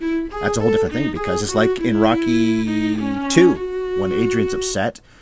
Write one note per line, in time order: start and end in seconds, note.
0.00 0.30 E4
0.31 0.59 G#4
0.59 0.89 A4
0.90 1.15 D#4
1.15 1.45 G#4
1.48 1.78 F#4
1.78 2.66 E4
2.66 2.96 D#4
2.99 3.55 C#4
3.55 4.74 F#4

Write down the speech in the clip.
That's a whole different thing because it's like in Rocky 2 when Adrian's upset